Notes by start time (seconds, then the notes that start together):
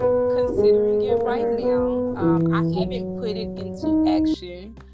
0.00 B3
0.56 G#3
1.08 A#3
1.62 B3
2.20 E3
2.73 F#3
3.82 D#4